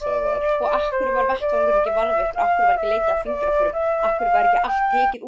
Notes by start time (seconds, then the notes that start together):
0.00 D5
0.91 C5
1.40 D5
1.85 E5
2.34 F5
2.77 E5
3.25 D5
3.72 E5
4.18 F5
4.67 G5